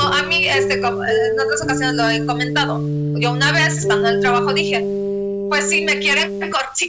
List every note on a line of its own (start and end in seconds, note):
0.00 0.52 F#3
0.52 1.06 G3
1.06 1.61 A3
1.61 3.79 D3
3.82 6.53 G3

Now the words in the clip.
a mí, este, en otras ocasiones lo he comentado, yo una vez estando en el trabajo dije, pues si me quieren, si